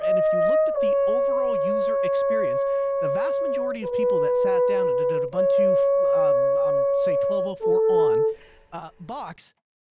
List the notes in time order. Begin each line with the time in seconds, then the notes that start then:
0.00 D#5
0.75 C#5
3.81 B4
5.32 C#5
7.60 A4